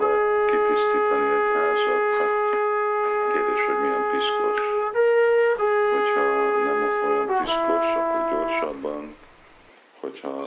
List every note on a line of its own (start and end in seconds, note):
0.00 4.94 G#4
4.94 5.56 A#4
5.58 7.28 G#4
7.28 7.43 F#4
7.46 8.70 E4